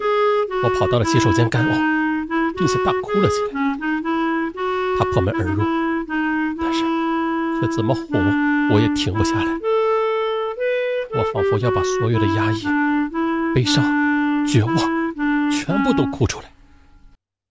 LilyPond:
\new Staff \with { instrumentName = "clarinet" } { \time 4/4 \tempo 4 = 119 gis'4 fis'4 e'4 dis'4~ | dis'8 e'8 fis'4 gis'4 cis'8 dis'8 | e'4 fis'4. e'16 dis'16 e'4 | dis'4 e'2. |
d'2 e'4 a'4~ | a'4 b'4 a'8 g'8 fis'4 | e'4 d'4 e'4 d'4~ | d'4 e'4 d'4 cis'4 | }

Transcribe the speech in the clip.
我跑到了洗手间干呕，并且大哭了起来。他破门而入，但是却怎么哄我也停不下来。我仿佛要把所有的压抑、悲伤、绝望全部都哭出来。